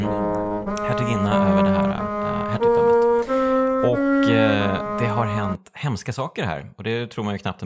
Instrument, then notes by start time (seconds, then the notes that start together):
bassoon
0.02 G#2
0.65 G#3
1.29 G3
1.97 G#3
2.59 A#3
3.27 C4
3.91 C#4
4.58 G#3